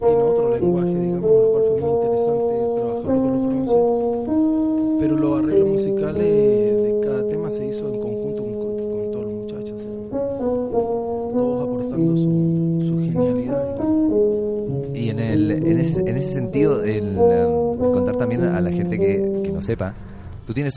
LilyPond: \new Staff \with { instrumentName = "tuba" } { \time 4/4 \tempo 4 = 98 ais4 f4 a4 ais4~ | ais4 c'4 ais4 dis'4~ | dis'4 g4 gis2~ | gis1~ |
gis8 cis'8 b8 ais4 b4 e8~ | e4. b8 cis'8 dis'8 gis4 | cis4 dis8 e8 fis4 gis4 | ais4 b4 f4 g4 | }